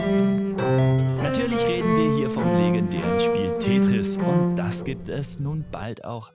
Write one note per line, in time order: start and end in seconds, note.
0.00 0.60 G3
0.60 1.20 C3
1.22 1.49 C4
1.49 1.79 A#3
1.80 2.40 A3
2.42 3.02 F3
3.02 3.62 A#3
3.62 4.19 G3
4.19 4.79 F3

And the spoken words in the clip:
Natürlich reden wir hier vom legendären Spiel Tetris und das gibt es nun bald auch